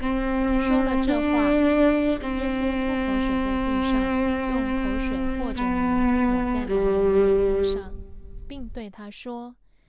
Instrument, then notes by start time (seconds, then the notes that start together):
viola
0.00 C4
1.07 D4
2.21 C4
5.56 B3
6.68 G3